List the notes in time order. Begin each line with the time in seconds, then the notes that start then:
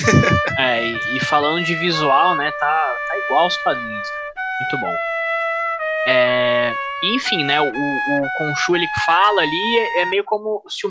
0.02 D5
0.48 E5
0.94 D5
1.42 E5
1.91 C#5
2.40 D5
4.36 F#5
4.84 E5
5.78 D#5
6.26 C#5
7.24 F#5
7.73 G#5
8.22 F#5
8.72 G#5
9.19 A#5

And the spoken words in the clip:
é, e, e, falando de visual, né, tá, tá igual aos quadrinhos. Muito bom. É, enfim, né, o, o Conchu, ele fala ali, é, é meio como se o